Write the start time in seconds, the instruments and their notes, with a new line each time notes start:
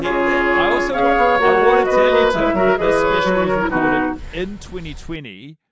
0.00 bassoon C#3, clarinet F4, oboe G#4, flute C#5
0.92 bassoon C#4, clarinet G#4, oboe C#5, flute F5
1.17 bassoon B3
1.38 bassoon A#3, clarinet F#4, flute F#5
1.84 bassoon B3, oboe B4, flute D#5
2.10 bassoon A#3
2.33 bassoon G#3, clarinet E4, flute E5
2.53 bassoon F#3, clarinet F#4, oboe A#4
2.76 bassoon E3, clarinet G#4, oboe B4, flute D#5
3.01 flute C#5
3.23 bassoon F#3, clarinet F#4
3.48 oboe A#4
3.59 clarinet E4
3.68 bassoon B2, clarinet D#4, oboe F#4, flute B4